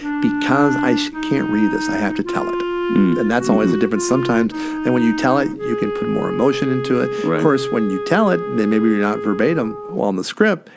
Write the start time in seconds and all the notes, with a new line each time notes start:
0.00 D4
1.11 D#4
2.23 F4
3.36 F#4
3.91 F4
4.47 D#4
5.55 G#4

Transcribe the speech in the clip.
because I sh- can't read this. I have to tell it." Mm. And that's always Mm-hmm. the difference sometimes. And when you tell it, you can put more emotion into it. Right. Of course, when you tell it, then maybe you're not verbatim well in the script,